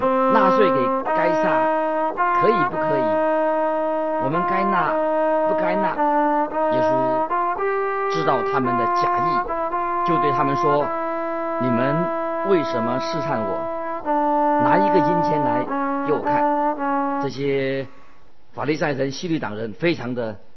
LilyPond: \new Staff \with { instrumentName = "trombone" } { \time 4/4 \tempo 4 = 111 c'2 dis'2 | f'4 dis'2. | f'4 dis'2 d'4 | dis'4. f'8 g'2 |
f'4. e'8 f'2 | e'1~ | e'2 d'2~ | d'4 cis'4 d'4 cis'4 | }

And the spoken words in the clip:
纳税给该撒，可以不可以？我们该纳不该纳？”耶稣知道他们的假意，就对他们说：“你们为什么试探我？拿一个银钱来。”给我看，这些法利赛人、西律党人非常的